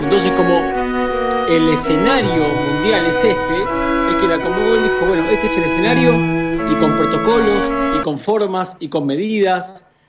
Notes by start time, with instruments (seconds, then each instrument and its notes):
0.00 double bass A#3, viola C#4, flute F#4, oboe C#5
0.70 double bass B3, viola B3, oboe D#5
1.11 viola A#3
1.47 viola B3, flute B4
1.82 viola C#4, flute A#4, oboe E5
2.19 double bass B2, viola D#4, flute B4, oboe F#5
2.90 double bass B3
3.64 double bass C#4, viola E4, oboe E5
4.39 double bass D#4, viola F#4, oboe F#5
5.11 double bass E4, viola E4, oboe G#5
5.84 double bass E3
6.57 double bass A3, flute C#5, oboe E5
7.29 double bass A#3, viola C#4, oboe F#5
7.69 oboe E5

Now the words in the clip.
Entonces, como el escenario mundial es este, es que la Conmebol dijo, bueno, este es el escenario y con protocolos y con formas y con medidas